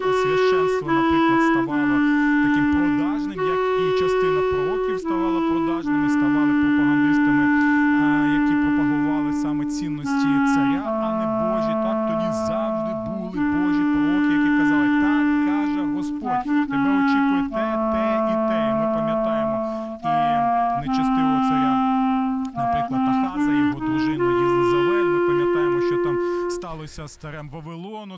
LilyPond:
\new Staff \with { instrumentName = "clarinet" } { \time 4/4 \tempo 4 = 72 fis'4 e'4 d'2 | fis'2 e'4 d'4~ | d'1 | cis'4 a2. |
d'2.~ d'8 b16 d'16 | cis'4 a2. | ais4 c'2 ais8 c'8 | d'8 dis'8 f'2. | }